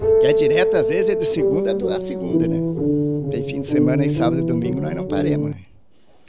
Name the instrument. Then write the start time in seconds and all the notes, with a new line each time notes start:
tuba
0.00 A3
1.37 G3
1.81 F#3
2.30 E3
2.77 D3
3.22 C#3
3.68 D3
4.15 E3
4.62 F#3
5.08 D3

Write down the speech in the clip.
que é direto, às vezes é de segunda a segunda, né? Tem fim de semana e sábado e domingo nós não paremos, né?